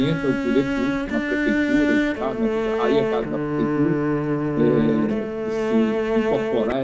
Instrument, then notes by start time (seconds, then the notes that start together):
cello
0.00 C#4
1.09 D4
2.15 A3
3.24 D3
5.09 A3